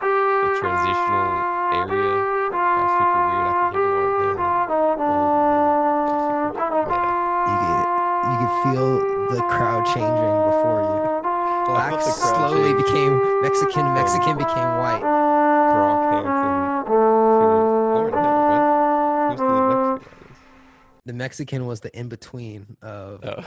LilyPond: \new Staff \with { instrumentName = "trombone" } { \time 4/4 \tempo 4 = 96 g'4 f'2 g'4 | f'2 g'4 f'8 dis'8 | d'2~ d'8 e'16 dis'16 f'4~ | f'2 g'4 f'4 |
dis'2 f'4 dis'8 f'8 | g'2 f'4 e'4 | d'2 cis'4 a4~ | a4 d'2 c'4 | }